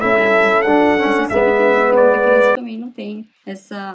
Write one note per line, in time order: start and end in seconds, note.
0.00 0.64 C#4
0.00 0.65 E4
0.00 1.30 A4
0.00 0.62 E5
0.62 1.29 D4
0.62 0.98 D4
0.62 1.26 F#5
0.98 1.30 C#4
1.29 2.55 G#3
1.29 2.55 B3
1.29 2.55 B4
1.29 1.93 E5
1.96 2.55 D5